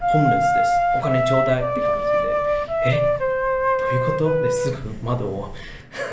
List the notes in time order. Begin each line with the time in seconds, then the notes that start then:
0.00 F5
1.02 E5
1.59 D5
2.67 E5
2.91 D5
3.19 C5
4.23 B4